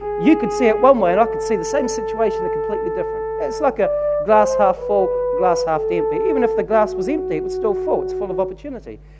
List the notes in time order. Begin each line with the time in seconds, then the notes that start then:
0.00 G#4
0.94 A4
3.81 D5
4.29 C5
4.77 B4
5.72 A4
6.68 F#4